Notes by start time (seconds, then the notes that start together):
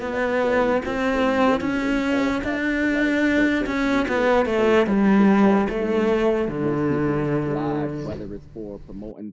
0.00 B3
0.85 C4
1.60 C#4
2.43 D4
3.66 C#4
4.08 B3
4.46 A3
4.86 G3
5.69 A3
6.48 D3